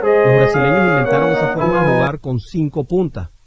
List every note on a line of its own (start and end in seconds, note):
0.00 0.53 G#3
0.00 1.06 G#4
0.00 0.52 C5
0.00 0.53 D#5
0.53 1.05 C#4
0.53 1.56 C#5
0.53 1.04 F5
1.04 1.57 A#3
1.04 1.32 C#4
1.04 1.56 F#5
1.33 1.57 D#4
1.56 2.07 F3
1.56 1.70 E4
1.56 2.07 B4
1.56 2.07 G#5
1.73 1.86 F4
1.86 2.07 D#4